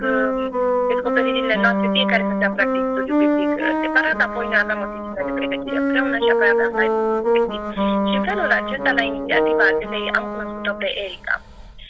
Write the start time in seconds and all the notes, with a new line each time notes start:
0.00 C4
0.51 B3
1.03 C4
1.53 G3
2.57 C4
3.08 D4
3.59 D#4
4.12 G#3
5.18 C#3
5.65 C#4
6.19 A#3
6.71 A3
7.23 A#3
7.47 G#3
7.75 G3
8.27 G#3
8.76 C#3
9.31 D#3
9.83 G#3